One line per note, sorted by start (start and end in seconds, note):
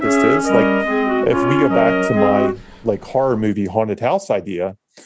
0.00 0.42 C#4
0.00 0.84 C#4
0.00 0.43 G#4
0.00 0.42 E5
0.43 0.83 G3
0.43 0.85 A#4
0.43 1.27 D#5
0.83 1.25 G#3
0.83 1.26 C4
0.83 1.06 G#4
1.06 1.27 F#4
1.26 1.69 C#3
1.26 2.10 C#4
1.26 1.69 F4
1.26 1.69 C#5
1.69 2.10 F#3
1.69 2.11 A#4
1.69 2.53 D#5
2.10 2.52 G#3
2.10 2.53 C4
2.10 2.32 G#4
2.32 2.53 F#4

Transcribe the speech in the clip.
this is. Like if we go back to my like horror movie haunted house idea,